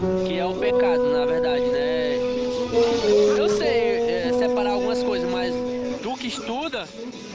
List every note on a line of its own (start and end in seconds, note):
0.00 0.59 F#3
0.59 2.69 B3
2.71 3.00 A#3
3.00 3.60 G#3
3.62 4.22 A#3
4.22 5.98 B3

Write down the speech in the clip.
Que é o pecado, na verdade, né? Eu sei é, separar algumas coisas, mas tu que estuda